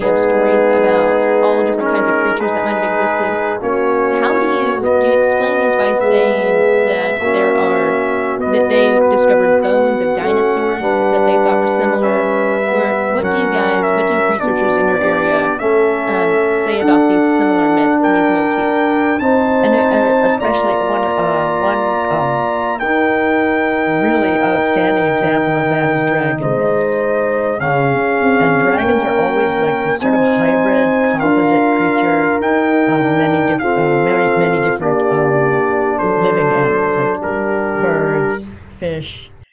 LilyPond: <<
  \new Staff \with { instrumentName = "trumpet" } { \time 4/4 \tempo 4 = 50 gis'4. ais'8 b'4 cis''4 | dis''4 e''2 dis''8 b'8 | fis''2 e''4 fis''8 e''8 | d''4 e''4 fis''4 g''4 |
a''4 ais''2 g''4~ | g''2 dis''4 f''4 | g''4 gis''4 f''4 g''4 | f''4 d''4 c''4 ais'4 | }
  \new Staff \with { instrumentName = "horn" } { \time 4/4 dis'2 gis'4 fis'4~ | fis'4 gis'4 fis'2~ | fis'4 b'2 ais'4 | fis'8 d'8 a'2 ais'4 |
c''4 d''2 ais'4~ | ais'2 c''4 gis'4 | ais'4 c''4 ais'2 | a'4 g'4 a'4 g'4 | }
  \new Staff \with { instrumentName = "trombone" } { \time 4/4 b4. cis'8 dis'4 cis'4 | b2 cis'4 b4~ | b8 cis'8 d'4 cis'8 b8 cis'4 | d'8 g'8 cis'4 d'2 |
dis'4 f'2 dis'4~ | dis'2. cis'4~ | cis'4 dis'4 f'4 dis'8 d'8 | c'4 d'2. | }
  \new Staff \with { instrumentName = "tuba" } { \time 4/4 gis2. ais4 | b4 gis4 ais4 b4~ | b8 a8 g2 fis4 | b4 a4 d'2 |
c'4 ais2 dis'4~ | dis'4 dis4 gis4 cis'8 c'8 | ais4 c'4 d'4 dis'4 | f'4 ais4 fis4 g4 | }
>>